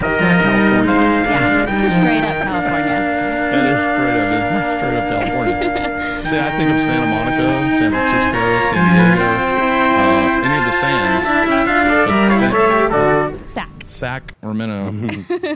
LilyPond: <<
  \new Staff \with { instrumentName = "trumpet" } { \time 4/4 \tempo 4 = 144 dis''2 f''2 | g''2 f''2~ | f''1~ | f''2. g''4~ |
g''2. gis''4 | ais''4 gis''4 g''2~ | g''4 a''2~ a''8 g''8 | f''4 e''8 f''16 g''16 e''4 d''4 | }
  \new Staff \with { instrumentName = "trumpet" } { \time 4/4 ais'2 c''4 ais'4~ | ais'1~ | ais'1~ | ais'1~ |
ais'2. c''4 | cis''4 c''8 b'8 c''2~ | c''2. e''4~ | e''8 d''4 cis''16 b'16 cis''4 a'4 | }
  \new Staff \with { instrumentName = "cello" } { \time 4/4 g'8 f'8 dis'2 d'4 | dis'2 d'2~ | d'1~ | d'2. dis'4~ |
dis'1 | f'2. e'4~ | e'4 f'2 e'4 | f'8 a'8 ais'8 e'8 a'8 g'8 fis'4 | }
  \new Staff \with { instrumentName = "cello" } { \time 4/4 dis8 f8 g4 gis4 ais8 gis8 | g8 f8 dis4 ais2~ | ais1~ | ais2. dis4~ |
dis2 dis'4 c'4 | ais4 f4 c'2~ | c'4 f'4. e'8 d'8 cis'8 | d'4 g4 a4 d4 | }
>>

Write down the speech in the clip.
That's not California. yeah, it's straight up California. That is straight up. It's not straight up California. See, I think of Santa Monica, San Francisco, San Diego, uh, any of the sands, but San, uh, Sac. Sacramento.